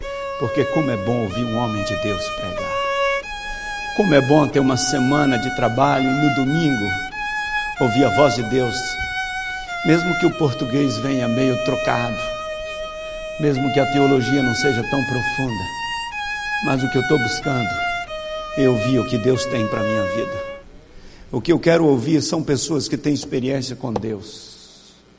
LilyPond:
\new Staff \with { instrumentName = "violin" } { \time 4/4 \tempo 4 = 93 cis''2 dis''2 | cis''4 gis''2 fis''4~ | fis''4 f''4 fis''4 gis''4 | f''4 fis''2 f''4 |
dis''1~ | dis''4 f''4 fis''4 gis''4 | ais''4 gis''4 fis''4 f''4 | dis''2 cis''2 | }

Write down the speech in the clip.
porque como é bom ouvir um homem de Deus pregar. Como é bom ter uma semana de trabalho e no domingo ouvir a voz de Deus, mesmo que o português venha meio trocado, mesmo que a teologia não seja tão profunda, mas o que eu estou buscando eu vi o que Deus tem para a minha vida. O que eu quero ouvir são pessoas que têm experiência com Deus.